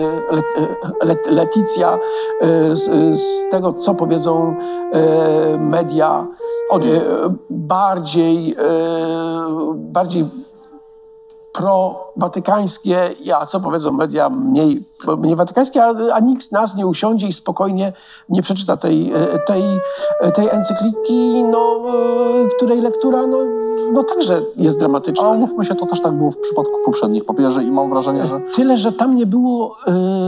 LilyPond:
\new Staff \with { instrumentName = "horn" } { \time 4/4 \tempo 4 = 66 ais'4 a'2 g'4 | f'2. ais'4 | a'1~ | a'1~ |
a'1~ | a'4 d''8 cis''8 d''8 e''8 a'4 | b'4 a'2 gis'8 fis'8 | f'4 gis'4 fis'2 | }